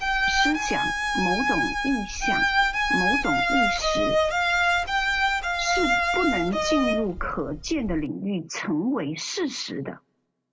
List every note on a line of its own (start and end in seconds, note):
0.00 0.54 G5
0.54 2.16 G#5
2.20 2.73 G5
2.73 3.24 G#5
3.24 3.78 F5
3.81 4.30 D#5
4.30 4.85 F5
4.86 5.41 G5
5.42 6.50 F5
6.52 7.06 D#5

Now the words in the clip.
思想、某种意象、某种意识是不能进入可见的领域成为事实的，